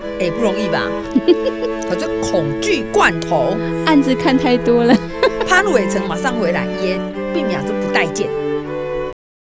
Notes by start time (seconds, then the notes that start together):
0.00 G#3 E4 B4 D5
1.01 A3 A4 C#5
2.03 A2
3.04 E3 G#4 B4
5.08 A3 A4 C5
5.63 G3
6.10 F#3 D4 D5
7.12 G3 G4 C5
7.62 B4
8.12 D3 A4
8.64 F#4 B4